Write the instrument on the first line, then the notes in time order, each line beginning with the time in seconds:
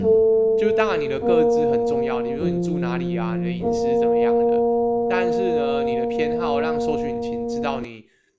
tuba
0.00 A3
1.21 A#3
2.39 F3
3.62 A#3